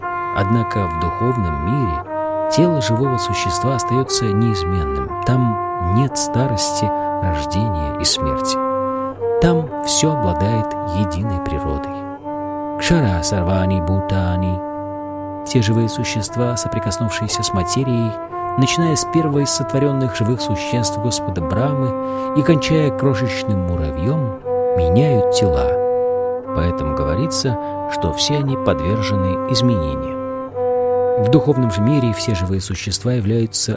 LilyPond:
\new Staff \with { instrumentName = "trombone" } { \time 4/4 \tempo 4 = 59 f'2 dis'4 f'4 | g'4 f'4 d'2 | c'4 ais8 d'4. cis'4 | d'1 |
e'4 f'8 e'8 f'4 e'4 | d'4 c'2. | b2 c'4 d'4 | c'2 b4 e'4 | }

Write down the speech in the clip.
Однако в духовном мире тело живого существа остается неизменным. Там нет старости, рождения и смерти. Там все обладает единой природой. Кшара сарвани бутани. Те живые существа, соприкоснувшиеся с материей, начиная с первого из сотворенных живых существ Господа Брамы и кончая крошечным муравьем, меняют тела. Поэтому говорится, что все они подвержены изменениям. В духовном же мире все живые существа являются